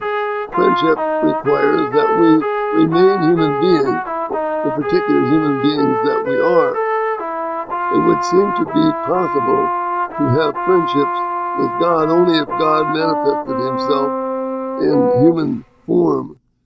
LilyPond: \new Staff \with { instrumentName = "trombone" } { \time 4/4 \tempo 4 = 125 gis'4 f'4 dis'4 gis'4 | a'4 gis'4 fis'4 gis'4 | fis'8 e'8 dis'4 gis'2 | a'4 b'4 a'4 e'4 |
f'2 e'4 f'4~ | f'4 e'4 f'2~ | f'4 e'4 f'4 d'4 | c'2. b4 | }